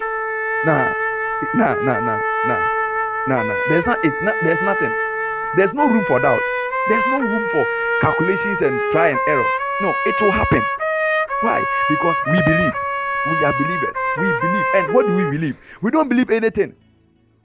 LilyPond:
\new Staff \with { instrumentName = "trumpet" } { \time 4/4 \tempo 4 = 125 a'2.~ a'8 gis'8 | a'2. b'4 | a'1 | b'2 c''4 ais'4~ |
ais'2 gis'4 c''4 | cis''2~ cis''8 dis''4 cis''8~ | cis''4. dis''4 cis''4.~ | cis''4 c''8 ais'8 c''4 gis'4 | }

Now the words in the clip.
Nah, nah, nah, nah, nah, nah, nah. There's not it's not there's nothing. There's no room for doubt. There's no room for calculations and try and error. No, it will happen. Why? Because we believe. We are believers. We believe. And what do we believe? We don't believe anything.